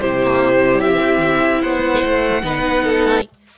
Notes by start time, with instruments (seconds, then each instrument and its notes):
0.00 cello C3, viola E4, violin G4 C5
0.80 cello C4, violin E5
1.60 cello B3, violin C5 F#5
2.04 cello A3
2.43 cello B3, viola D#4, violin B4
2.83 violin A4